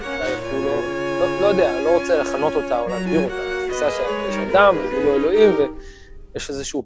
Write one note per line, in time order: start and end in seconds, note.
0.00 0.21 A#3
0.00 0.20 C#4
0.00 3.68 C#5
0.00 0.41 F#5
0.20 0.62 A#2
0.20 0.40 D#4
0.40 2.85 F4
0.40 2.88 G#5
0.62 0.83 B2
0.83 1.65 C#3
1.66 2.85 C#4
2.85 3.26 F#3
2.85 3.06 F#4
2.85 3.06 A#5
3.06 3.26 F4
3.06 3.26 G#5
3.26 3.67 A#3
3.26 3.85 F#4
3.26 3.69 F#5
3.68 3.88 B3
3.68 4.29 B4
3.68 4.05 D#5
3.85 4.09 A#3
3.85 4.25 G#4
4.05 4.28 G#3
4.05 4.46 C#5
4.28 4.48 G3
4.28 4.49 D#4
4.28 4.70 A#4
4.49 4.70 G#3
4.49 4.71 G#3
4.49 5.31 B4
4.70 4.91 D#3
4.70 4.90 A#3
4.70 4.80 G#4
4.80 4.90 G4
4.91 5.12 B3
4.91 5.73 D#4
4.91 5.32 G#4
5.12 5.29 C#4
5.29 5.70 D#4
5.29 5.75 G4
5.29 5.73 A#4